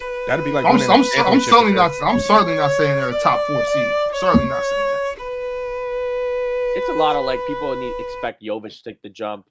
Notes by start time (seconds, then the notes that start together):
0.00 B4
2.09 C#5
3.11 D5
4.12 C#5
5.18 B4